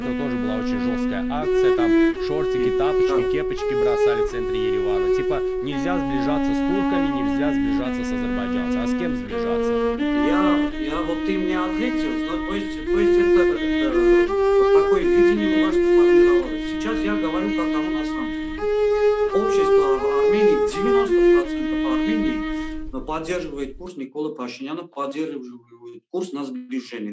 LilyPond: \new Staff \with { instrumentName = "viola" } { \time 4/4 \tempo 4 = 84 b2 fis'8 e'8 fis'4~ | fis'4 gis'4 fis'2 | cis'2. b4~ | b4 ais4 d'4 dis'4~ |
dis'2 f'4 dis'8 f'8 | g'4 f'8 dis'8 f'4 dis'4~ | dis'2 gis'4 g'4 | gis'4 g'8 f'8 dis'2 | }